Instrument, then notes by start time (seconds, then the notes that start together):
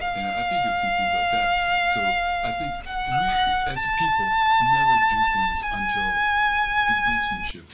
violin
0.00 F5
2.85 F#5
3.75 A5
5.62 G#5